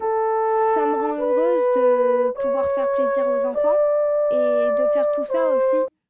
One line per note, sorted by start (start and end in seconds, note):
0.00 1.17 A4
1.18 2.35 B4
2.35 3.53 C#5
3.54 5.29 D5
5.29 5.88 C5